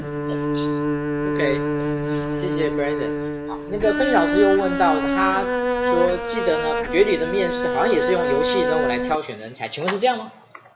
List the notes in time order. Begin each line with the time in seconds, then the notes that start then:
0.00 D3
3.83 D4
4.59 C#4
5.33 B3
6.09 A#3
6.86 B3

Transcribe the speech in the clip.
等级。OK，谢谢 Brandon。好，那个芬妮老师又问到，他说记得呢，绝旅的面试好像也是用游戏任务来挑选人才，请问是这样吗？